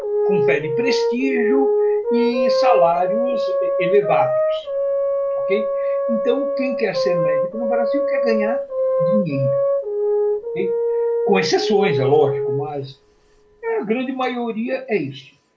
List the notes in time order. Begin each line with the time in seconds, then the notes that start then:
0.00 G#4
0.60 A#4
1.19 G#4
2.03 A#4
2.32 C5
2.92 C#5
4.02 D#5
4.64 C#5
6.92 C5
7.52 C#5
8.68 C5
9.29 C#5
9.82 G#4
10.42 A#4
11.54 G#4